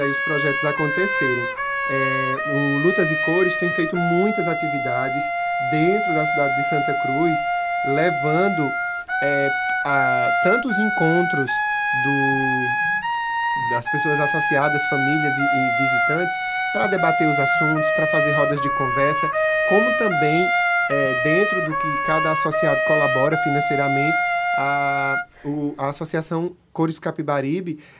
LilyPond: \new Staff \with { instrumentName = "trumpet" } { \time 4/4 \tempo 4 = 76 cis''4 c''4 cis''4 dis''4~ | dis''4 f''2.~ | f''2.~ f''8 fis''8~ | fis''8 f''4 fis''4 gis''4.~ |
gis''8 ais''4 gis''4 fis''4 f''8~ | f''8 fis''4 f''4 dis''4 cis''8~ | cis''8 dis''4 f''4 dis''4 cis''8~ | cis''8 dis''4 f''2~ f''8 | }